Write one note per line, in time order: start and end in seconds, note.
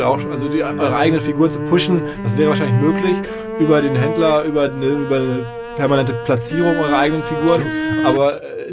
0.00 2.14 D3
2.14 3.23 G3
3.26 4.35 A3
4.35 6.50 A#3
6.50 7.05 D4
7.06 7.60 A#3
7.62 8.17 D#4